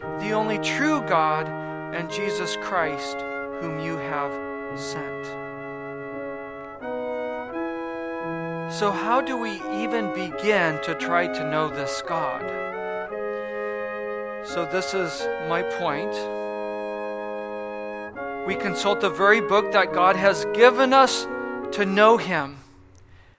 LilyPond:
<<
  \new Staff \with { instrumentName = "trumpet" } { \time 4/4 \tempo 4 = 86 ais'2. c''4 | f''4 e''2.~ | e''4.~ e''16 fis''4 gis''4~ gis''16~ | gis''4.~ gis''16 fis''4 e''4 fis''16~ |
fis''8. e''8 dis''8 e''8 fis''8 dis''4~ dis''16~ | dis''8. f''4 g''4 gis''4~ gis''16~ | gis''2 f''4~ f''16 cis''8. | dis''8 cis''8 b'4 ais'4 gis'4 | }
  \new Staff \with { instrumentName = "horn" } { \time 4/4 g'2. gis'4~ | gis'1~ | gis'4.~ gis'16 b'2~ b'16~ | b'4.~ b'16 c''4 cis''4 dis''16~ |
dis''8. cis''8 c''8 cis''8 dis''8 c''4~ c''16~ | c''8. cis''2 c''4~ c''16~ | c''2 gis'4 ais'8 gis'8 | ais'4 gis'4 fis'2 | }
  \new Staff \with { instrumentName = "trombone" } { \time 4/4 dis'1 | cis'1~ | cis'4.~ cis'16 dis'4 e'4~ e'16~ | e'4.~ e'16 fis'4 gis'4~ gis'16~ |
gis'4~ gis'16 fis'8 gis'8 a'8 gis'4~ gis'16~ | gis'4.~ gis'16 ais'4 dis'4~ dis'16~ | dis'2 cis'2 | dis'2 cis'2 | }
  \new Staff \with { instrumentName = "tuba" } { \time 4/4 dis2. gis4 | cis'2~ cis'8. cis4~ cis16~ | cis8. cis'4 b4 e'4 e16~ | e8. e'4 dis'4 cis'4 c'16~ |
c'8. cis'4 fis4 gis4~ gis16~ | gis8. cis'4 ais4 gis4~ gis16~ | gis2 cis'8 b8 ais8 gis8 | g8 dis8 gis4 ais8 b8 cis'4 | }
>>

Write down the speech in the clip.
the only true God, and Jesus Christ, whom you have sent. So, how do we even begin to try to know this God? So, this is my point. We consult the very book that God has given us to know Him